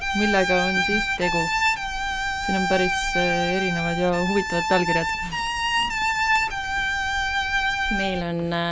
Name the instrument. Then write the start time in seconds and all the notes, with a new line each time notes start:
violin
0.00 G5
1.21 A5
1.76 G5
4.12 A5
5.31 A#5
5.90 A5
6.50 G5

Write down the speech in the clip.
millega on siis tegu? siin on päris äh, erinevad ja huvitavad pealkirjad. meil on